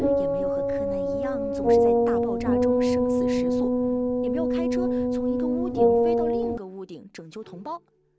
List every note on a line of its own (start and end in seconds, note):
0.00 1.64 C#4
1.64 2.45 A#3
2.45 5.74 B3
5.76 6.58 A#3